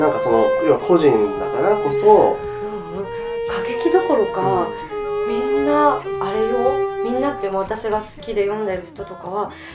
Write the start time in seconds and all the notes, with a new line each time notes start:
0.00 C5
0.80 G#4
3.02 A#4
4.88 G#4
6.03 G4